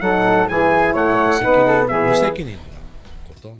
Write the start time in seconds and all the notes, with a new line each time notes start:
0.00 F#3 D#4 A4 F#5
0.48 E3 E4 G#4 G#5
0.92 A3 C#5 F#5
1.38 D#4 B4
1.44 B3
1.66 A4
1.88 E3 B3 G#4 E5